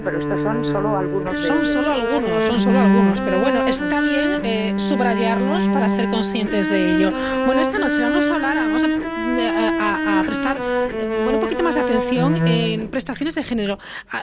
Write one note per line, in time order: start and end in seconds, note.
0.00 1.26 D3
1.29 1.91 D4
1.91 2.21 A#3
2.21 2.53 A3
2.55 3.15 G3
3.15 3.78 C4
3.78 4.41 D4
4.41 6.46 G3
6.48 7.11 D#4
7.11 7.74 C4
7.75 8.35 D4
8.35 8.99 D#4
9.03 9.94 E4
9.94 10.25 D#4
10.26 10.56 C#4
10.56 10.88 B3
10.91 11.52 A3
11.52 12.15 B3
12.15 12.78 E3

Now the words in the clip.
pero estos son solo algunos de son ellos. solo algunos, son solo algunos, pero bueno, está mm. bien eh, subrayarlos para ser conscientes de ello. Bueno, esta noche vamos a hablar, vamos a, prestar bueno un poquito más de atención en prestaciones de género,